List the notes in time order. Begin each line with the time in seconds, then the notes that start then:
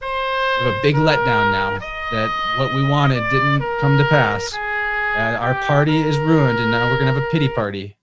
0.01 C5
0.92 A#4
1.80 D#5
3.14 D5
3.59 A#4
4.52 G#4
5.41 G4
5.87 A#4